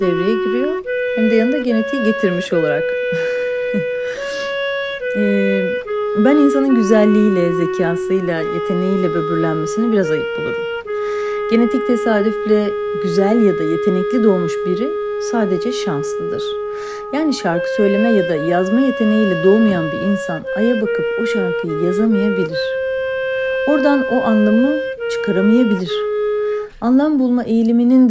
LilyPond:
\new Staff \with { instrumentName = "clarinet" } { \time 4/4 \tempo 4 = 72 fis'4 b'4 cis''4 b'4~ | b'4 cis''4 b'4 gis'4 | fis'2 gis'2 | ais'4 gis'2.~ |
gis'1~ | gis'4 c''4 cis''2~ | cis''8 c''8 ais'4 gis'8 ais'8 c''4~ | c''2 ais'4 gis'4 | }